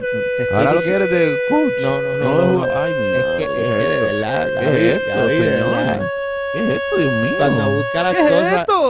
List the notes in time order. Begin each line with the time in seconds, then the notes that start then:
0.00 B4
2.59 C5
3.40 C#5
4.26 C5
5.97 C#5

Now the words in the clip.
No, te estoy Ahora lo quieres de coach. No, no, no. no, no. Ay, mi Es madre, que, ¿qué es que de verdad, Gaby, ¿Qué es Gaby, de verdad. ¿Qué es esto, Dios mío? Cuando busca las ¿Qué es cosas, esto?